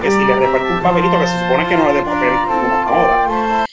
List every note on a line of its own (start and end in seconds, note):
0.00 0.39 G3
0.00 0.84 G4
0.00 0.41 D5
0.00 0.63 A#5
0.39 0.80 C4
0.39 0.82 E5
0.63 2.06 A5
0.82 1.64 F3
0.82 3.49 F4
0.82 2.05 C5
1.64 2.04 F4
2.04 2.45 D4
2.04 2.47 D5
2.04 2.48 A#5
2.46 2.86 C4
2.46 2.86 A4
2.46 2.89 A5
2.86 3.27 A#3
2.86 3.27 D5
2.86 3.28 G5
3.27 3.66 A3
3.27 3.66 C5
3.27 3.66 A5
3.49 3.66 E4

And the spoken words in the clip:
que si le reparte un papelito, que se supone que no le dé papel ninguno ahora.